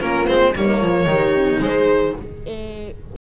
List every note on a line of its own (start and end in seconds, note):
0.00 0.28 A#3
0.00 0.27 C#4
0.00 0.54 F4
0.00 0.26 A#4
0.26 0.55 G#3
0.26 0.54 C4
0.26 0.53 C5
0.55 0.81 G3
0.55 1.06 A#3
0.55 0.80 D#4
0.55 1.62 C#5
0.80 1.05 F3
0.80 1.07 F4
1.05 1.58 D#3
1.05 2.12 D#4
1.05 1.62 G4
1.60 2.13 G#3
1.60 2.15 G#4
1.60 2.16 C5